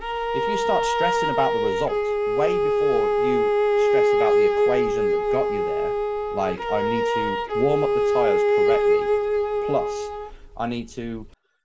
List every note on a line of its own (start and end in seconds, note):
0.00 1.87 A#4
1.87 6.56 G#4
6.58 7.47 A#4
7.47 10.29 G#4